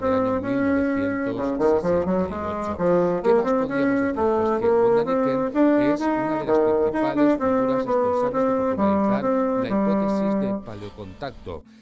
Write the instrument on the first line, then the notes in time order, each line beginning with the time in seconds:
bassoon
0.00 C4
0.41 C#4
1.36 C#3
1.58 D#3
1.82 F3
2.05 F#3
2.29 G#3
2.77 F3
3.22 A#3
3.43 C4
3.68 C#4
4.15 A3
4.60 A#3
5.04 C4
5.54 D4
5.99 D#4
6.45 D#3
6.92 D#4
7.15 D4
7.39 C4
7.85 B3
8.32 C4
8.76 G3
9.20 C4
9.69 G3